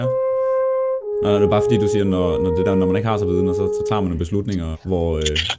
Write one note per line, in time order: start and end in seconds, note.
0.00 1.01 C5
1.01 2.02 G#4
2.04 3.06 A#4
3.06 4.08 G#4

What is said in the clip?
Ja. Nej, det er bare fordi, du siger, når, når, det der, når man ikke har så viden, og så, så tager man nogle beslutninger, hvor øh,